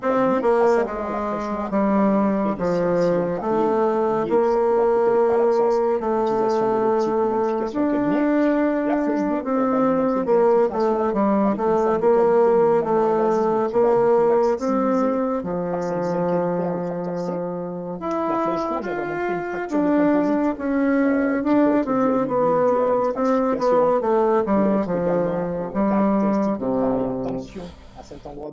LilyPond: \new Staff \with { instrumentName = "bassoon" } { \time 4/4 \tempo 4 = 70 c'8 ais8 gis4 g4 f4 | a4 ais2 a4~ | a4 d'2 c'4 | ais8 a8 g8 a8 ais4 a4 |
ais4 c'4 f2~ | f4 e'4 f'4 d'4 | cis'4 d'8 c'8 b4 c'8 b8 | a8 g8 f4 g4 c4 | }